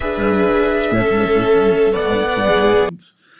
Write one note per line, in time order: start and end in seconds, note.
0.00 0.96 D4
0.00 0.97 G#4
0.00 0.94 B4
0.00 1.93 E5
0.96 1.92 C#4
0.96 2.44 A4
0.96 1.92 A4
1.92 2.89 B3
1.92 2.89 D5
1.92 2.89 F#5
2.45 2.89 G#4